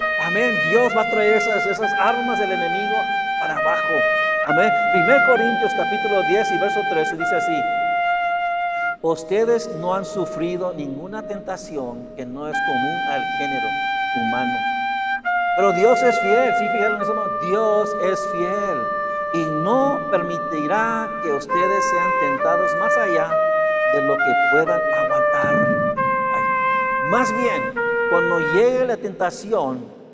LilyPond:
\new Staff \with { instrumentName = "trumpet" } { \time 4/4 \tempo 4 = 67 dis''4 f''4 g''2 | dis''4 f''4 g''2 | f''2 dis''2~ | dis''2 g''2~ |
g''4 f''2 d''4~ | d''1 | c''4 d''4 dis''4 f''8 dis''8 | d''4 c''2 ais'4 | }